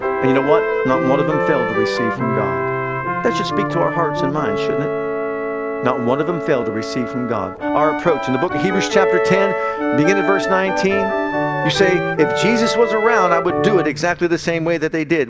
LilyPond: <<
  \new Staff \with { instrumentName = "trumpet" } { \time 4/4 \tempo 4 = 138 c''2. d''4~ | d''4 c''2. | d''2 e''2~ | e''1~ |
e''4. fis''4 g''4 fis''8~ | fis''8 e''2 fis''8 g''4 | a''8 g''8 a''2 g''4 | fis''4 e''2 d''4 | }
  \new Staff \with { instrumentName = "horn" } { \time 4/4 g'4 a'8 b'8 c''2 | b'4 g'2 a'4~ | a'1~ | a'1~ |
a'1 | b'8 cis''2 d''4 e''8~ | e''8 d''8 e''4 d''8 cis''16 c''16 b'8 cis''8 | d''2 cis''4 a'4 | }
  \new Staff \with { instrumentName = "trombone" } { \time 4/4 e'2 g'4 a'4 | g'8 f'8 e'2 f'4~ | f'8 e'8 d'4 cis'2~ | cis'1~ |
cis'4. d'4 e'4 fis'8 | gis'8 a'2.~ a'8~ | a'8 d'8 a'8 g'8 fis'4 g'4 | a'4. e'8 a'8 g'8 fis'4 | }
  \new Staff \with { instrumentName = "tuba" } { \time 4/4 c'8 b8 a4 e4 f4 | g4 c2 f8 e8 | d4. f8 a2~ | a1~ |
a4. d'4 cis'4 d'8~ | d'8 a2 d'4. | cis'8 b8 cis'8 d'8 d4 e4 | fis8 g8 a2 d4 | }
>>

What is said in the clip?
And you know what? Not one of them failed to receive from God. That should speak to our hearts and minds, shouldn't it? Not one of them failed to receive from God. Our approach in the book of Hebrews, chapter 10, begin at verse 19. You say, if Jesus was around, I would do it exactly the same way that they did.